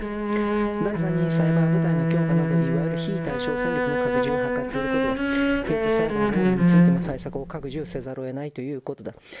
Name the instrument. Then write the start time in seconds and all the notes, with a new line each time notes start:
cello
0.00 G#3
0.94 E3
3.28 B3
4.73 C4
5.16 C#4
5.67 A3
6.09 G#3
6.34 F#3
6.56 F3